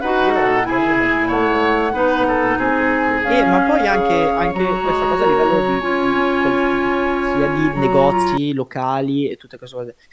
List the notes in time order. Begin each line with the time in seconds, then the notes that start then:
0.00 D#4 F#4 B4 F#5
0.34 A4
0.62 E4 G#5
0.68 E4 G#4
1.27 A3 C#5 F#5
1.92 B3 D#4 B4
2.27 A4
2.57 C4 G#4 G#5
3.23 C#4 F5
3.87 C#3 G#4 C#5
4.53 F#3 F#4 A#5
4.83 G#3
5.18 A#3
5.50 F#3
5.80 C#4 F4 G#5
7.74 F#3 F#4 A#5
8.09 F4